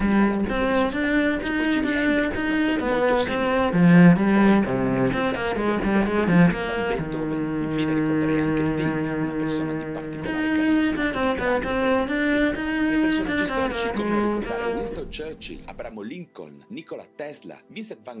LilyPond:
\new Staff \with { instrumentName = "cello" } { \time 4/4 \tempo 4 = 129 g4 c'4 d'4 dis'4 | d'4 dis'4 b4 c'4 | f4 g4 c4 c'8 ais8 | gis8 g8 gis8 f8 ais4 dis4~ |
dis1~ | dis2 dis'4. d'8 | c'8 b8 c'4 d'4 dis'4~ | dis'8 d'8 c'8 ais8 gis4 ais4 | }